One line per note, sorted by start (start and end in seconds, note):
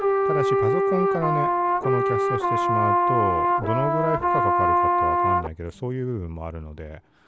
0.00 1.21 G4
1.21 1.82 F4
1.83 2.41 G4
2.41 3.62 F4
3.63 4.21 E4
4.21 5.43 F4